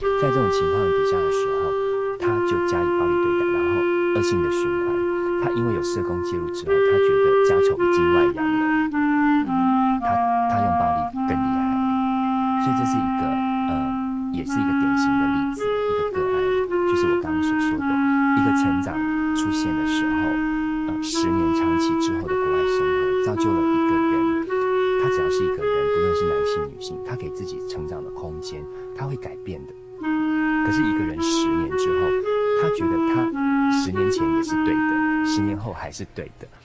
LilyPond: \new Staff \with { instrumentName = "clarinet" } { \time 4/4 \tempo 4 = 54 g'2 f'2~ | f'2 g'4 f'8 dis'8 | d'8 c'8 ais4 c'2~ | c'4 cis'4 gis'8 fis'8 f'8 dis'8 |
cis'4 dis'2 e'4 | fis'4 e'4 fis'4 gis'4 | fis'2. dis'4 | e'8 fis'8 gis'8 e'8 cis'8 fis'16 e'16 dis'4 | }